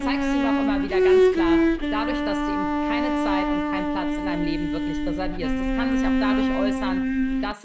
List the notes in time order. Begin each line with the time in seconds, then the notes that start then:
0.00 C#4
0.89 F#4
1.34 E4
1.80 D4
5.40 C4